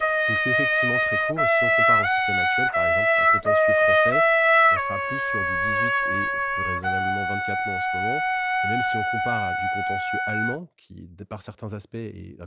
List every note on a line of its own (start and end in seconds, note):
0.00 1.34 D#5
1.36 2.03 E5
2.03 2.71 F#5
2.72 3.41 E5
3.44 4.11 D#5
4.11 4.76 E5
4.76 6.81 C#5
6.82 10.57 F#5